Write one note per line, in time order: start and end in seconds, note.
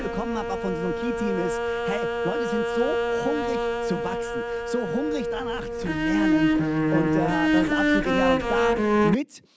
0.00 5.85 A#3
5.86 6.59 D#4
6.59 7.28 D#3
7.28 7.65 D#4
7.67 8.04 D4
8.04 8.40 C4
8.40 8.76 A#3
8.76 9.13 G#3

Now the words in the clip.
bekommen habe auch von so einem Key-Team ist, hey, Leute sind so hungrig zu wachsen, so hungrig danach zu lernen. Und äh, das ist absolut genial. Und damit